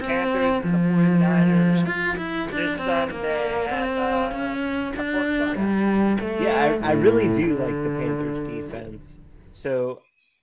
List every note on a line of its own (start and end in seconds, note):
0.00 0.62 C4
0.63 1.85 F3
1.85 2.16 F4
2.17 2.48 E4
2.51 2.78 D4
2.78 3.08 C4
3.10 3.70 A#3
3.70 4.31 C4
4.31 4.93 C#4
4.95 5.56 D4
5.56 6.17 G3
6.20 6.80 A3
6.80 7.42 A2
7.45 8.68 D3